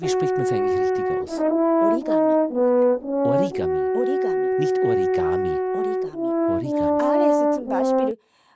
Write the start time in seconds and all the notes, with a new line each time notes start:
0.02 F#4
1.27 E4
1.38 D#4
1.50 E4
2.00 D#4
2.50 B3
3.01 C#4
3.50 F#4
6.13 E4
6.63 D4
7.65 C4